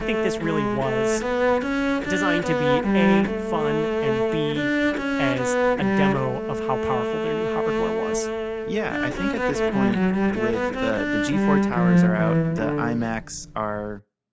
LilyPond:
\new Staff \with { instrumentName = "cello" } { \time 4/4 \tempo 4 = 148 a4 gis4 a4 b4 | cis'4 d'4 b4 g4 | a2.~ a16 d'8.~ | d'16 cis'4 b4 g4 a8.~ |
a1~ | a2 d'8 cis'8 b8 a8 | g8 fis8 g8 a8 b8 c'8 d'4 | g4 f4 e4 d4 | }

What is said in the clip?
think this really was designed to be A, fun, and B, as a demo of how powerful their new hardware was. Yeah, I think at this point, with the the G4 towers are out, the iMacs are